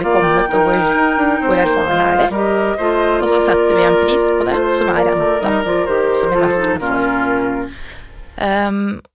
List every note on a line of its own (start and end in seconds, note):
0.00 0.49 A#3
0.00 0.46 F4
0.00 0.48 D5
0.00 0.21 F5
0.21 1.81 G5
0.47 0.94 D#3
0.47 1.85 D#4
0.47 1.40 A#4
0.94 1.17 D#4
1.17 1.40 D4
1.40 1.62 C4
1.40 2.31 C5
1.62 1.85 A#3
1.85 2.29 G#3
1.85 2.32 F4
1.85 2.31 F5
2.29 2.75 G3
2.29 2.78 G4
2.29 2.76 A#4
2.29 3.20 D#5
2.76 3.23 A3
2.76 5.40 F4
2.76 3.22 C5
3.20 4.49 A#3
3.20 4.51 A#4
3.20 4.46 D5
4.49 4.94 A3
4.49 4.94 C5
4.49 4.95 C5
4.94 5.16 A#3
4.94 6.32 A#4
4.94 5.40 D5
5.18 5.41 A3
5.40 5.64 G3
5.40 5.62 D#4
5.40 5.63 D#5
5.63 5.87 F3
5.63 5.87 F4
5.63 5.85 D5
5.85 6.33 D#3
5.85 6.31 G4
5.85 6.77 C5
6.31 6.78 F3
6.31 6.54 F4
6.31 6.79 A4
6.56 6.79 D#4
6.78 7.70 A#2
6.78 7.71 C#4
6.78 7.71 F4
6.78 7.69 A#4